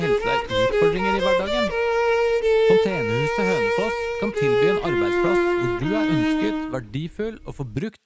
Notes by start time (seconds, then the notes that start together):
0.00 G#4
0.20 A#4
0.49 C5
0.71 G#4
0.97 A#4
1.18 C5
1.46 D5
1.69 A#4
2.41 A4
2.88 A#4
4.34 G#4
4.84 F4
5.82 D#4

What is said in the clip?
helse deg utfordringer i hverdagen? Fontenehuset Hønefoss kan tilby en arbeidsplass hvor du er ønsket, verdifull og får brukt